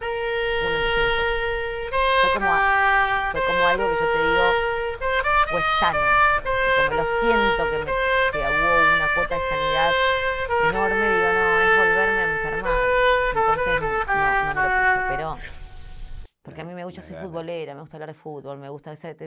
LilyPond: \new Staff \with { instrumentName = "oboe" } { \time 4/4 \tempo 4 = 126 ais'1 | c''4 g'2 c''4 | ais'2~ ais'8 c''8 d''8 dis''8~ | dis''8 d''4 c''4 ais'4.~ |
ais'8 c''4 d''2 c''8~ | c''2 ais'8 a'4.~ | a'2~ a'8 b'4. | a'8 b'8 a'8 g'4 fis'4. | }